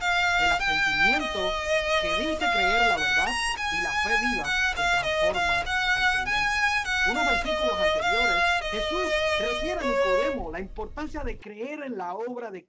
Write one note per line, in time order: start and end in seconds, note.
0.00 0.59 F5
0.59 1.19 G5
1.19 2.38 D#5
2.40 2.96 F5
2.96 3.26 F#5
3.26 3.56 A#5
3.57 4.44 G#5
4.44 4.73 F#5
4.76 5.03 F5
5.03 5.32 D#5
5.34 5.63 F5
5.66 6.25 F#5
6.25 6.84 G#5
6.84 7.14 F#5
7.14 7.44 F5
7.44 8.01 D#5
8.01 8.61 F5
8.61 9.79 D#5
9.81 10.40 C#5